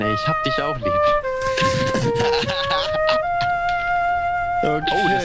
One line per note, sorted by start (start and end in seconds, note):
0.00 0.79 D#5
0.81 1.22 D5
1.22 2.02 C5
2.02 2.42 A#4
2.45 2.82 C#5
2.82 3.22 D#5
3.22 4.81 F5
4.81 5.21 G5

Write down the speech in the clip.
ey, ich hab dich auch lieb. Okay. Oh, das